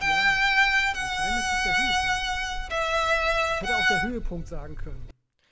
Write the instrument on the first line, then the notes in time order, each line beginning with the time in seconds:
violin
0.00 G5
0.94 F#5
2.69 E5
3.63 F#5